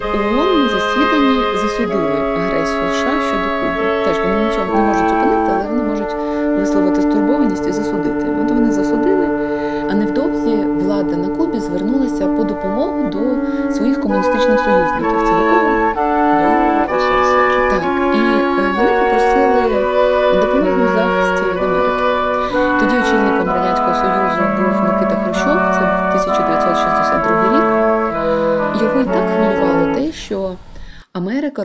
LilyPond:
<<
  \new Staff \with { instrumentName = "flute" } { \time 4/4 \tempo 4 = 64 dis''2 e''2~ | e''4 g''4 fis''2~ | fis''1~ | fis''2. gis''4 |
a''4 fis''4 gis''2 | fis''4 d''4 cis''4 d''4 | b'2 cis''4 d''4~ | d''4 cis''4 b'4 a'4 | }
  \new Staff \with { instrumentName = "oboe" } { \time 4/4 c''2 cis''2~ | cis''2 a'2~ | a'1~ | a'2. b'4 |
cis''4 a'4 d''4 cis''4~ | cis''4 b'4 ais'4 b'4 | fis'4 e'2 fis'4 | e'2~ e'8 d'8 cis'4 | }
  \new Staff \with { instrumentName = "clarinet" } { \time 4/4 gis'1 | a'4 e'4 d'2~ | d'1~ | d'1 |
e'4 d'8 e'8 fis'4 f'4 | fis'1 | d'8 cis'8 b4 a2 | b4 a4 gis4 a8 cis'8 | }
  \new Staff \with { instrumentName = "bassoon" } { \time 4/4 gis2 cis'2~ | cis'4 a4 d'2 | d1~ | d4 d'4 cis'4 b4 |
a4 d'4 b4 cis'4 | ais4 b4 fis4 b,4 | b8 a8 gis4 g4 fis4 | gis4 a4 e4 fis8 e8 | }
>>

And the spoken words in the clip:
ООН на засіданні засудили агресію США щодо Куби. Теж вони нічого не можуть зупинити, але вони можуть висловити стурбованість і засудити. От вони засудили. А невдовзі влада на Кубі звернулася по допомогу до своїх комуністичних союзників. Це до кого? До СРСР. Так, і е, вони попросили допомоги у захисті від Америки. Тоді очільником Радянського Союзу був Микита Хрущов, це був 1962 рік. Його і так хвилювало те, що Америка